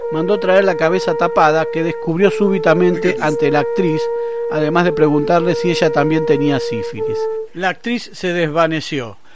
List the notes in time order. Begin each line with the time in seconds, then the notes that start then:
0.00 A#4
2.19 A4
3.23 A#4
4.84 A4
5.37 A#4
6.96 A4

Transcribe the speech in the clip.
mandó traer la cabeza tapada que descubrió súbitamente ante la actriz, además de preguntarle si ella también tenía sífilis. La actriz se desvaneció.